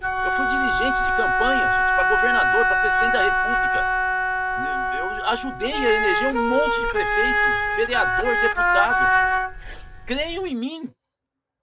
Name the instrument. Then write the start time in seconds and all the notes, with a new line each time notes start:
oboe
0.00 F#4
5.71 G#4
6.34 A#4
6.94 G#4
7.92 F#4
8.23 G#4
8.55 F4
8.88 F#4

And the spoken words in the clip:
Eu fui dirigente de campanha, gente, para governador, para presidente da República. Eu ajudei a eleger um monte de prefeito, vereador, deputado. Creiam em mim.